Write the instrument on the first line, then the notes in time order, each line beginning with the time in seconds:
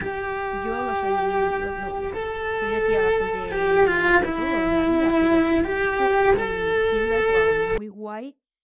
cello
0.01 G4
2.13 A4
3.51 G4
3.86 F4
4.24 E4
5.64 G4
6.35 A4